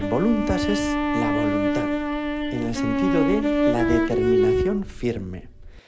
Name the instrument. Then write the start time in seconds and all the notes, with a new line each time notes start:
viola
0.00 D4
2.74 C#4
3.42 D4
3.77 E4
4.10 F#4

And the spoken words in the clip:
voluntas es la voluntad, en el sentido de la determinación firme,